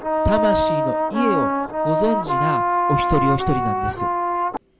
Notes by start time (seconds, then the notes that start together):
0.00 D#4
1.12 C#4
1.69 D#4
2.27 F4
3.38 F#4
3.95 F4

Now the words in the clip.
魂の家をご存知なお一人お一人なんです。